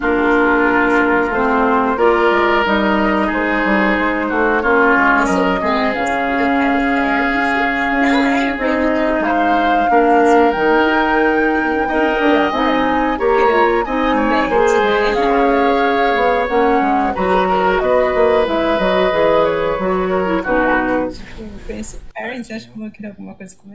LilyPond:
<<
  \new Staff \with { instrumentName = "flute" } { \time 4/4 \tempo 4 = 91 ais'2 c''4 d''4 | dis''4 c''2 cis''4 | dis''4 f''2.~ | f''4 dis''4 f''2 |
g''2. gis''4 | ais''4 gis''2 f''4~ | f''4 fis''4 ais''4 dis''4 | e''8 dis''4 cis''4. b'4 | }
  \new Staff \with { instrumentName = "oboe" } { \time 4/4 f'2. ais'4~ | ais'4 gis'4. fis'8 f'4 | ais'8 gis'2.~ gis'8~ | gis'2 c''4 ais'4~ |
ais'2 dis''2 | cis''4 dis''8 cis''8 c''4 cis''4~ | cis''2 b'8 ais'8 b'4~ | b'2~ b'8 ais'8 fis'4 | }
  \new Staff \with { instrumentName = "clarinet" } { \time 4/4 d'2 c'4 f'4 | dis'2. cis'4~ | cis'8 c'8 cis'2.~ | cis'4 dis'2 d'4 |
dis'2 ais'4 dis'4 | g'8 f'8 dis'4 gis'2~ | gis'4 cis'4 fis'2 | e'8 fis'8 gis'4 fis'8. e'16 dis'4 | }
  \new Staff \with { instrumentName = "bassoon" } { \time 4/4 ais2 a4 ais8 gis8 | g4 gis8 g8 gis8 a8 ais8 gis8 | fis8 gis8 cis2. | cis'4 c'4 gis4 ais4 |
dis2 dis'8 d'8 c'4 | ais4 c'4 ais8 gis8 cis'4~ | cis'8 b8 ais8 gis8 fis4 b8 ais8 | gis8 fis8 e4 fis4 b,4 | }
>>